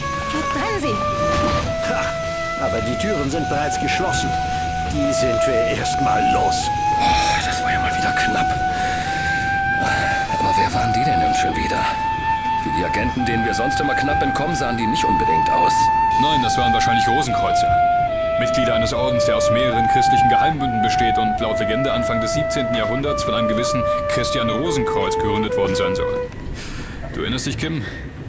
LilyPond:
\new Staff \with { instrumentName = "flute" } { \time 4/4 \tempo 4 = 73 cis''4 d''4 e''2 | fis''2 e''4 fis''4 | gis''4 fis''2 g''4~ | g''8 a''8 fis''4 a''2 |
g''2 a''2 | g''4 f''4 e''4 d''4 | g''4 fis''4 e''2 | d''2 a'4 b'4 | }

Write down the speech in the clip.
jetzt rennen Sie. Ha, aber die Türen sind bereits geschlossen. Die sind wir erstmal los. Oh, das war ja mal wieder knapp. Aber wer waren die denn nun schon wieder? Wie die Agenten, denen wir sonst immer knapp entkommen, sahen die nicht unbedingt aus. Nein, das waren wahrscheinlich Rosenkreuzer. Mitglieder eines Ordens, der aus mehreren christlichen Geheimbünden besteht und laut Legende Anfang des 17. Jahrhunderts von einem gewissen Christian Rosenkreuz gegründet worden sein soll. Du erinnerst dich, Kim?